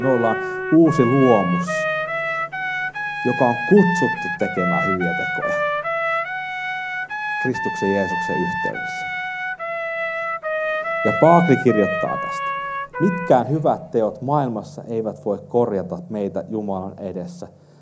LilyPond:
\new Staff \with { instrumentName = "trumpet" } { \time 4/4 \tempo 4 = 144 fis'2 cis''2 | dis''4 e''4 fis''4 gis''4~ | gis''4 a''4 gis''8 fis''8 e''4 | fis''4 d''4 e''4 fis''4~ |
fis''4 gis''4 a''2~ | a''4 fis''2 e''4~ | e''4 dis''4 e''4 fis''4 | dis''4 cis''2 b'4 | }